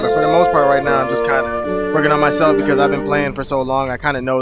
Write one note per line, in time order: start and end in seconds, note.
0.00 0.81 A3
0.00 1.63 F4
0.00 0.83 C5
0.00 0.82 F5
0.82 1.66 A#3
0.82 1.63 A#4
0.82 2.44 D5
1.63 2.46 F#3
1.63 3.25 D4
1.63 2.43 A4
2.43 3.27 G3
2.43 3.24 G4
2.43 3.26 A#4